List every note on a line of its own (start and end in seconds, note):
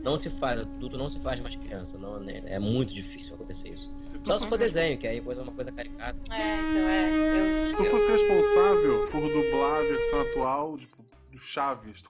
0.00 6.38 C#4
6.38 7.73 D#4
7.73 9.08 G#4
9.11 10.44 A#4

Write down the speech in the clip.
não se faz, adulto não se faz mais criança. Não, né, é muito difícil acontecer isso. Se tu, Só se fosse, for desenho, que aí é coisa, uma coisa caricata. É, então é. Eu, se tu eu- fosse responsável por dublar a versão atual, tipo, do Chaves, tu